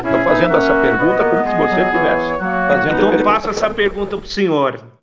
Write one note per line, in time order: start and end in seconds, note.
0.00 0.26 C#4
0.00 0.24 E4
0.00 0.48 G#4
0.00 0.98 E5
0.26 0.48 B3
0.26 0.49 D#4
0.48 0.96 A#3
0.48 0.96 C#4
0.48 1.43 F#4
0.97 2.39 B3
0.97 1.18 B3
0.97 1.92 D#5
1.18 1.42 A#3
1.44 1.67 G#3
1.44 2.38 G#4
1.70 1.92 F#3
1.92 2.39 E3
1.92 2.87 C#5
2.38 2.87 F#3
2.38 2.87 A#3
2.38 3.33 F#4
2.87 3.36 B2
2.87 3.34 D#4
2.87 3.35 B4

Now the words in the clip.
Estou fazendo essa pergunta como se você estivesse fazendo Então faça essa pergunta para o senhor.